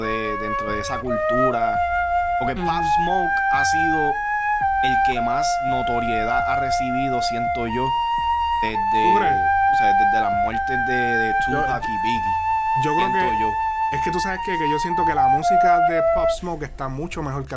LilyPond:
\new Staff \with { instrumentName = "flute" } { \time 4/4 \tempo 4 = 117 cis''2 dis''4 f''4~ | f''4 gis''4 g''2 | gis''4 g''4 f''2~ | f''2. ais''4~ |
ais''4 a''4 g''2 | f''8 g''2~ g''8 a''4~ | a''1 | ais''4 a''8 g''8 f''4 e''4 | }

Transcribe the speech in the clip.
de, dentro de esa cultura. Porque Pop Smoke ha sido el que más notoriedad ha recibido, siento yo, desde, ¿Tú sabes? desde las muertes de, Tupac y Biggie. Yo creo que yo. es que tú sabes que, que yo siento que la música de Pop Smoke está mucho mejor que